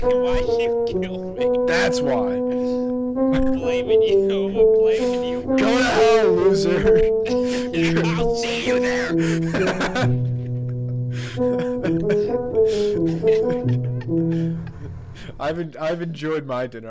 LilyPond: \new Staff \with { instrumentName = "tuba" } { \time 4/4 \tempo 4 = 132 b4 ais4 fis4 b4~ | b2. c'4 | b8 a8 g4 a4 b4 | c'4 a4 g4 a4 |
b4 e4 ais4 b4 | e4 fis4 b,2~ | b,4 b4 e8 gis8 b8 a8 | gis8 e8 a8 b8 b,4 e4 | }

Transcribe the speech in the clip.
Why'd you kill me? That's why. I'm blaming you. I'm blaming you for. Go to hell, loser. I'll see you there. I've en- I've enjoyed my dinner.